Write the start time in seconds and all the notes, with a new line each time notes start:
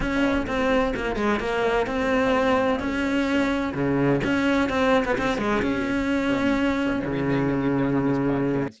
0.00 C#4
0.46 C4
0.95 A#3
1.16 G#3
1.39 A#3
1.86 C4
2.79 C#4
3.74 C#3
4.24 C#4
4.69 C4
5.05 B3
5.18 C4
5.38 G#3
5.61 C#4
7.05 C#3